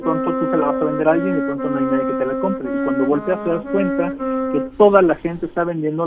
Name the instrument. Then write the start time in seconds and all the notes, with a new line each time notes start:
bassoon
0.00 C4
1.05 C#4
1.56 C4
2.62 C#4
3.11 G#3
3.62 C#4
4.17 C4